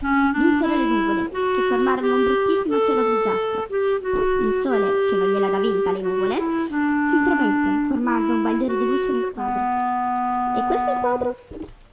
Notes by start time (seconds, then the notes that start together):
0.02 C#4
0.32 D4
0.62 E4
1.32 F#4
1.99 G4
2.68 A4
3.69 G4
4.00 F#4
4.67 G4
6.00 F#4
6.35 E4
6.68 D4
8.02 E4
8.65 F#4
9.35 B3